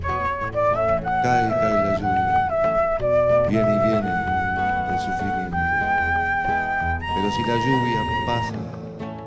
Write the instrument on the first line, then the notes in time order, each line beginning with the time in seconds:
flute
0.02 C#5
0.53 D5
0.75 E5
1.02 F#5
1.49 E5
2.00 F#5
2.49 E5
3.00 D5
3.52 E5
4.01 F#5
5.50 G5
7.00 A#5